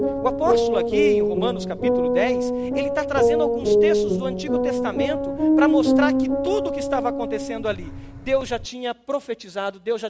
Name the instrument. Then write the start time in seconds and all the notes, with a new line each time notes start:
tuba
0.00 C#4
0.46 A#3
0.90 G#3
1.34 F#3
1.81 B3
2.71 C#4
3.16 A#3
3.64 G#3
4.07 F#3
4.47 B3
4.95 C#4
5.38 D#4
5.85 C4
6.28 C#4